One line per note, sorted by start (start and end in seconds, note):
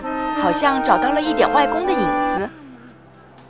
0.00 0.30 C4
0.00 1.80 D#4
0.00 0.61 D#5
0.00 0.62 A5
0.33 0.60 D4
0.60 1.20 D#4
0.60 1.21 A#4
0.60 1.23 G5
1.21 1.83 A3
1.21 1.81 C5
1.21 1.82 F5
1.81 2.38 B3
1.81 2.38 D4
1.81 2.38 D5
1.81 2.38 G5